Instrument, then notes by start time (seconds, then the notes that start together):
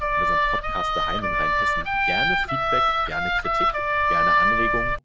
oboe
0.00 D5
0.62 D#5
1.22 D5
1.84 G5
2.47 E5
3.10 F5
3.43 E5
3.73 D5